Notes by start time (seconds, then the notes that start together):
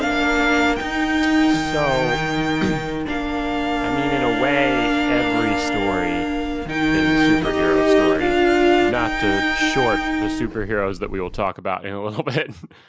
0.00 A#3 D4 A#4 F5
0.75 D#4 G5
1.53 D#3
3.05 A#3 D4 F5
6.65 D#3 D#4 G5
7.41 D#4 G4 D#5
8.17 D4 F4 F5
8.93 D#4 G5